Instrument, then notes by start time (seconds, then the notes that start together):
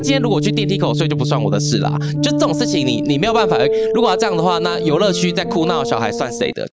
tuba
0.00 D3
2.13 D4
3.24 A3
5.43 A#3